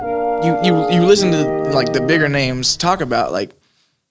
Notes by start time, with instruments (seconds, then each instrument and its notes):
0.00 tuba A#3, horn D4, saxophone A#4, flute F5
0.58 saxophone G#4
1.12 tuba D#3, horn A#3, saxophone G4, flute D#5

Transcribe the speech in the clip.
You you you listen to like the bigger names talk about like